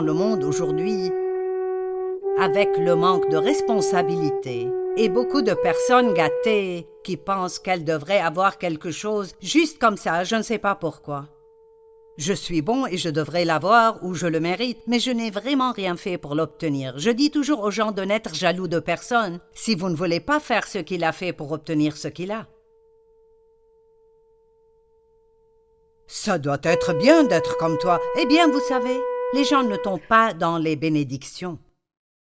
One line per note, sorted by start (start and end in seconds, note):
0.00 2.21 F#4
2.21 4.43 G4
4.46 5.53 F#4
5.53 6.64 B4
6.64 26.64 A4
26.64 29.97 B4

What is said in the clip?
le monde aujourd'hui, avec le manque de responsabilité et beaucoup de personnes gâtées qui pensent qu'elles devraient avoir quelque chose juste comme ça, je ne sais pas pourquoi. Je suis bon et je devrais l'avoir ou je le mérite, mais je n'ai vraiment rien fait pour l'obtenir. Je dis toujours aux gens de n'être jaloux de personne si vous ne voulez pas faire ce qu'il a fait pour obtenir ce qu'il a. Ça doit être bien d'être comme toi. Eh bien, vous savez, les gens ne tombent pas dans les bénédictions.